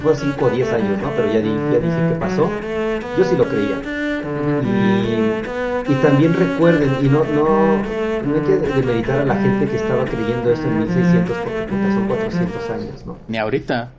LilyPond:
\new Staff \with { instrumentName = "cello" } { \time 4/4 \tempo 4 = 149 d'8 cis'8 b8 a8 g8 a4 d8~ | d8 e4 fis8 gis8 a4 b8~ | b8 cis'4 d'4 d4 g8~ | g8 a4 b4 c'4 cis'8~ |
cis'8 d'8 c'8 ais8 a8 g4 a8~ | a8 d4 c'8 ais8 a8 g4 | a4 ais4 dis4 f4 | ais8 a8 g4 a8 f8 ais4 | }